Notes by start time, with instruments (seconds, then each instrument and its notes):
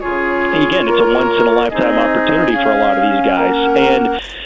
0.00 bassoon C#3, clarinet F4, oboe G#4, flute C#5
0.86 bassoon A#3, oboe A#4
1.67 bassoon C4, clarinet D#4, oboe G#4, flute D#5
2.52 bassoon C#4, clarinet C#4, flute F5
3.35 bassoon A#3, oboe A#4, flute F#5